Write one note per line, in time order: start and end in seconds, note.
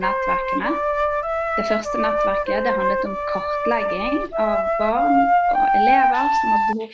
0.01 0.62 C5
0.63 1.22 D5
1.22 1.83 E5
1.83 2.45 D5
2.45 3.04 C5
3.04 4.27 D5
4.31 4.92 E5
4.93 5.54 F5
5.54 6.12 G5
6.12 6.73 A5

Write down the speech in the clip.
nettverkene. Det første nettverket det handlet om kartlegging av barn og elever som har behov